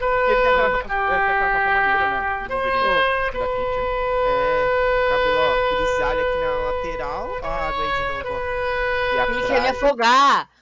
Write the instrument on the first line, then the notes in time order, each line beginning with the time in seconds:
oboe
0.00 B4
0.88 G4
2.49 C5
3.33 B4
7.43 C#5
8.24 B4